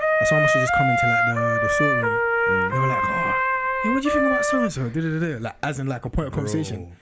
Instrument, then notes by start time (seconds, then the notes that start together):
trumpet
0.00 D#5
0.66 F5
1.35 D5
2.03 A#4
2.70 C5
4.04 D5